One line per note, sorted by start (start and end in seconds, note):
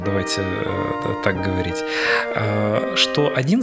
0.00 0.68 D#4
0.00 0.66 G4
0.00 1.69 A#4
0.00 0.68 D#5
0.66 1.37 D4
0.66 1.34 F4
0.66 1.36 A#5
1.36 1.67 D#4
1.36 2.03 D#4
1.36 2.03 G5
1.67 2.36 A#4
1.67 2.03 D#5
2.03 2.71 A#3
2.03 2.71 D5
2.03 2.71 F5
2.39 2.73 G#4
2.71 3.41 C4
2.71 3.41 G4
2.71 3.39 C5
2.71 3.40 D#5